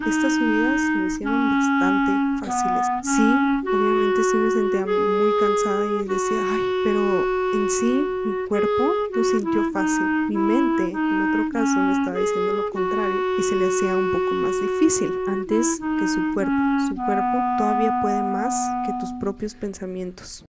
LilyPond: \new Staff \with { instrumentName = "clarinet" } { \time 4/4 \tempo 4 = 99 dis'2 cis'2 | b4 cis'4 fis'2 | gis'2 fis'2~ | fis'2 gis'4 fis'8 e'8 |
dis'4 e'4 dis'4 cis'4 | gis'4 fis'2.~ | fis'4. e'8 dis'4 cis'4 | b1 | }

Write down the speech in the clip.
estas subidas se me hicieron bastante fáciles. Sí obviamente sí me sentía muy cansada y decía ay pero en sí, mi cuerpo lo sintió fácil. Mi mente, en otro caso, me estaba diciendo lo contrario y se le hacía un poco más difícil antes que su cuerpo. Su cuerpo todavía puede más que tus propios pensamientos.